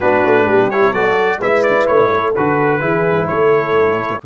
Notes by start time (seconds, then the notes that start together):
0.00 B3 D4 F#4 B4
0.25 A3
0.44 G3 G4
0.70 E4 C#5
0.92 F#3 F#4 A4 D5
1.38 G#3 E4 B4 E5
1.62 D5
1.87 A3 C#5
2.11 A4
2.35 D3 F#4 B4
2.80 E3 E4 G#4
3.27 A3 A4 C#5